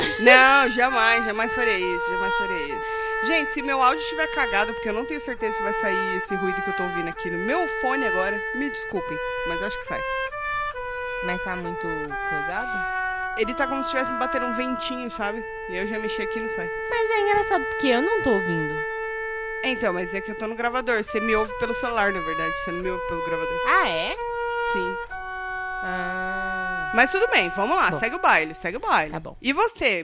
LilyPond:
\new Staff \with { instrumentName = "oboe" } { \time 4/4 \tempo 4 = 67 a'4 g'8 a'8 ais'4 a'4 | ais'2 a'4 g'4 | a'2 b'4 c''8 d''8 | b'4 a'8 g'8 fis'4 e'4~ |
e'4 a'2.~ | a'2.~ a'8 d''8 | b'8 cis''4 b'4. ais'4 | fis'1 | }